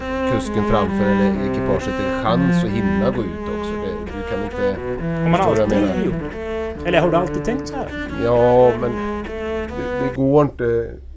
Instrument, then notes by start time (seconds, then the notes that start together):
cello
0.00 C4
0.44 G#3
0.89 G3
1.35 C3
1.80 C4
2.27 F3
2.67 G3
3.16 G#3
4.09 A#3
4.51 B3
4.76 B2
4.99 E3
5.43 A3
5.64 G3
5.87 F#3
6.10 E3
6.20 D3
6.32 A3
6.75 D3
7.89 D4
8.09 C#4
8.37 B3
8.59 A3
8.79 G#3
9.27 A3
9.69 B3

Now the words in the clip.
kusken framför eller ekipaget en chans att hinna gå ut också. Det, du kan inte... Har man alltid gjort det? Eller har du alltid tänkt så här? Ja, men det, det, går inte